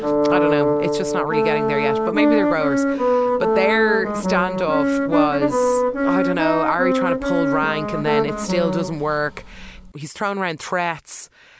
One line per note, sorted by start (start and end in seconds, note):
0.00 1.27 D3
1.29 2.13 A3
2.13 2.55 D4
2.57 2.97 C#4
2.97 3.39 B3
3.39 4.02 A3
4.02 4.22 G#3
4.22 4.64 F#3
4.67 5.09 C#4
5.10 5.29 D4
5.29 5.39 C#4
5.40 5.49 D4
5.49 5.91 B3
5.93 6.36 C#4
6.36 6.76 D#4
6.76 7.18 C4
7.19 7.61 C#4
7.61 8.04 G#3
8.04 8.25 A3
8.25 8.46 G#3
8.46 8.89 F#3